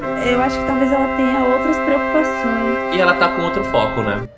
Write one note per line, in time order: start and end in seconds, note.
0.00 4.24 C4
0.00 4.25 G4
0.00 4.24 C5
0.00 4.23 E5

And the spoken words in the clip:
Eu acho que talvez ela tenha outras preocupações. E ela tá com outro foco, né?